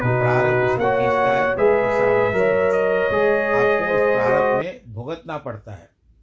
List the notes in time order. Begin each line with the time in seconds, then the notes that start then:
0.00 B2 D#4 F#4 B4
0.76 A#3 C#5 F#5
0.82 F#4
1.57 G#3 G#4 B4 E5
2.32 F#3 A#4 C#5
2.72 D#5
3.10 G#3 G#4
3.86 C5
4.26 F#4